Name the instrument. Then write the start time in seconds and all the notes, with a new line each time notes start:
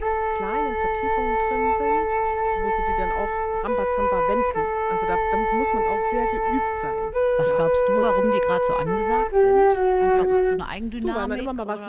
flute
0.00 A4
3.66 B4
4.53 A4
7.13 B4
8.86 A4
9.32 G4
9.74 F#4